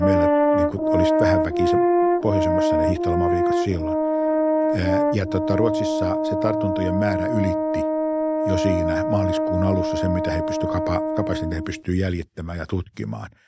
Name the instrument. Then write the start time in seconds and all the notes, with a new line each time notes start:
horn
0.00 D4
0.76 D#4
1.48 F4
2.20 D#4
2.94 F4
3.71 D#4
4.80 D4
5.19 D#4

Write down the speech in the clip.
Meillä niin olisi vähän väkiä pohjoisemmassa ne hiihtolomaviikot silloin. Ja tota, Ruotsissa se tartuntojen määrä ylitti jo siinä maaliskuun alussa sen, mitä he pystyivät kapa, kapasiteetin he pystyivät jäljittämään ja tutkimaan.